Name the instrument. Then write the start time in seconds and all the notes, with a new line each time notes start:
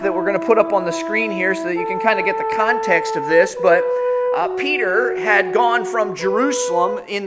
horn
0.00 E4
1.74 A4
3.55 B4
4.41 F#4
6.19 B4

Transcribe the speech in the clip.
that we're going to put up on the screen here so that you can kind of get the context of this. But uh, Peter had gone from Jerusalem in